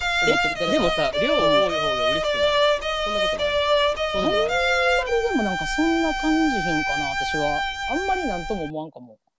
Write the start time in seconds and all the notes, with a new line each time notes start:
0.00 F5
0.55 D#5
1.12 D5
1.68 D#5
2.23 D5
2.81 D#5
3.38 D5
3.96 D#5
4.48 F5
5.06 G5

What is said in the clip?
思って見てるでもさ量うん多い方が嬉しくない、そんなことない？そうでもないあんまりでもなんかそんな感じひんかな私は。あんまりなんとも思わんかも